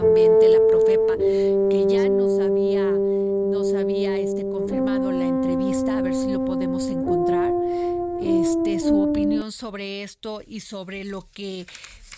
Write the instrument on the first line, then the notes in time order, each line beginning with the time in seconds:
tuba
0.00 A3
1.17 G3
4.70 C4
7.06 F4
8.24 E4
8.81 D4